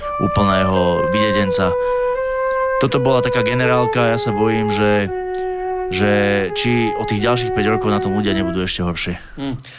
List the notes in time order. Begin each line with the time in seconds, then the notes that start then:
0.00 D5
0.74 C5
1.44 B4
2.15 C5
2.89 B4
3.61 A4
3.94 G#4
5.03 F#4
6.46 G#4
7.17 F#4
8.23 E4